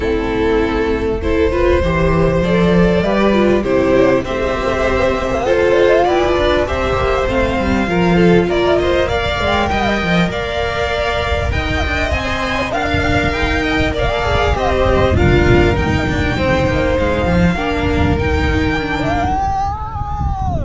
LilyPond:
<<
  \new Staff \with { instrumentName = "violin" } { \time 4/4 \tempo 4 = 99 a'2 c''2 | d''2 c''4 e''4~ | e''4 c''4 d''4 e''4 | f''2 d''8 dis''8 f''4 |
g''4 f''2 g''4 | gis''4 f''4 g''4 f''4 | dis''4 f''4 g''2 | f''2 g''2 | }
  \new Staff \with { instrumentName = "violin" } { \time 4/4 e'2 a'8 b'8 c''4~ | c''4 b'4 g'4 c''4~ | c''4 a'4 b'4 c''4~ | c''4 ais'8 a'8 ais'8 c''8 d''4 |
dis''4 d''2 dis''4~ | dis''4 f''4. dis''8 d''4 | c''4 ais'2 c''4~ | c''4 ais'2. | }
  \new Staff \with { instrumentName = "viola" } { \time 4/4 c'2 e'8 f'8 g'4 | a'4 g'8 f'8 e'4 g'4~ | g'4 f'2 g'4 | c'4 f'2 ais'4~ |
ais'1 | c''4 ais'2~ ais'8 gis'8 | g'4 f'4 dis'2~ | dis'4 d'4 dis'4 d'4 | }
  \new Staff \with { instrumentName = "cello" } { \time 4/4 a2. e4 | f4 g4 c4 c'4~ | c'4 f'4 e'8 d'8 c'8 ais8 | a8 g8 f4 ais4. gis8 |
g8 f8 ais2 dis'8 d'8 | c'4 d'4 dis'4 ais4 | c'4 d'4 dis'8 d'8 c'8 ais8 | gis8 f8 ais4 dis2 | }
>>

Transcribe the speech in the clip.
Oh. On est a priori dans la zone où ça accélère. Ok, Taron. Ah Ouais, ça tourne Ça tourne où Ouais Ouais, mais ça tourne beaucoup, c'est parce que je suis gros, c'est ça Ouais